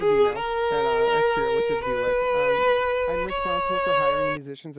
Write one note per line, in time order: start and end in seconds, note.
0.00 0.35 G#4
0.35 1.81 A#4
1.81 3.27 B4
3.29 4.37 C#5